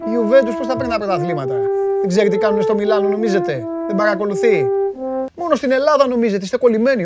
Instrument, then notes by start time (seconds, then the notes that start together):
horn
0.00 E4
1.07 F4
1.40 G4
2.12 A4
2.81 G4
3.17 F4
3.52 E4
4.23 G4
4.93 C4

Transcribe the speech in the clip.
Η Juventus πώς θα παίρνει τα πρωταθλήματα; Δεν ξέρει τι κάνουν στο Μιλάνο, νομίζετε; Δεν παρακολουθεί; Μόνο στην Ελλάδα νομίζετε, είστε κολλημένοι.